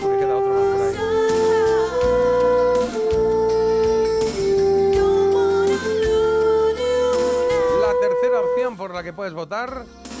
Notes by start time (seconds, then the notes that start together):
0.00 G4
0.98 A4
1.91 B4
2.92 A4
4.33 G4
5.82 A4
6.77 B4